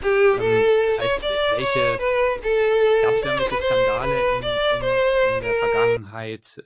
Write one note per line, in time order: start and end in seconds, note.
0.02 0.40 G4
0.40 0.99 A4
0.99 1.19 C#5
1.22 1.60 D5
1.60 1.98 C#5
1.98 2.38 B4
2.43 3.22 A4
3.22 3.38 D5
3.38 3.48 C5
3.50 3.59 B4
3.59 3.99 C5
4.01 4.41 B4
4.42 4.81 D5
4.81 5.41 C5
5.42 5.97 A#4